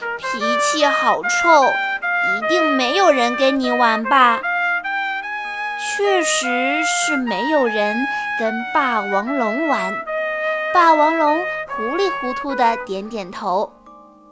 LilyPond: \new Staff \with { instrumentName = "trumpet" } { \time 4/4 \tempo 4 = 149 ais'8 c''8 d''4 dis''4 f''4 | g''4 f''4 dis''4 d''4~ | d''4 dis''4 c''4 f''4 | g''4 gis''2 dis''4 |
f''2 ais''4 gis''4~ | gis''4 fis''2 e''4~ | e''4 dis''2 e''4 | dis''4 cis''2 b'4 | }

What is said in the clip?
脾气好臭，一定没有人跟你玩吧？确实是没有人跟霸王龙玩。霸王龙糊里糊涂的点点头。